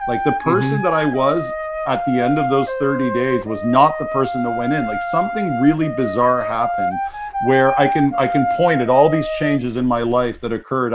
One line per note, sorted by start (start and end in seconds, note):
0.00 0.38 G5
0.38 1.13 G#5
1.13 1.90 D#5
1.91 2.66 F5
2.66 3.43 C5
3.45 4.22 D#5
4.22 5.76 F5
5.78 6.55 D#5
6.56 6.90 F5
6.90 7.09 G5
7.12 7.31 G#5
7.32 8.09 G5
8.10 8.84 F5
8.84 9.60 D#5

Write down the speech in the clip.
Like the person mm-hmm. that i was at the end of those 30 days was not the person that went in. Like something really bizarre happened where i can i can point at all these changes in my life that occurred